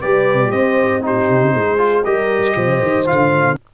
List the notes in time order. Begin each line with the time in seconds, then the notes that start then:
0.00 G3 G4 B4 D5
0.50 C4 C5 D#5
1.01 D#4 G4 C5
1.53 G#3 G#4
1.77 F4
2.03 G3 G4 A#4 D#5
2.54 F3 C5
2.81 D#3
3.05 F4 F5
3.12 D3